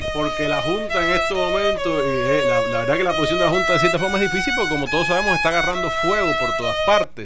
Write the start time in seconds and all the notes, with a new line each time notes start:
0.00 D#5
0.89 E5
1.34 D#5
1.77 C#5
3.09 D#5
3.52 E5
3.97 F#5
4.86 G#5
5.50 F#5
5.73 E5
6.61 D#5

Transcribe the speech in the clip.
porque la Junta en estos momentos, eh, la, verdad que la posición de la Junta de cierta forma es difícil porque como todos sabemos está agarrando fuego por todas partes,